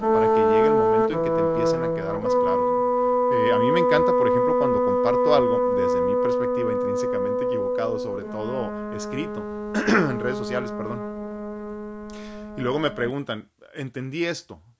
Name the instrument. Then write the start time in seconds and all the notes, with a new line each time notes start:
bassoon
0.00 A3
1.10 E3
2.20 B3
8.20 G#3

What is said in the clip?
para que llegue el momento en que te empiecen a quedar más claros. Eh, a mí me encanta, por ejemplo, cuando comparto algo desde mi perspectiva intrínsecamente equivocado, sobre todo escrito en redes sociales, perdón. Y luego me preguntan, ¿entendí esto?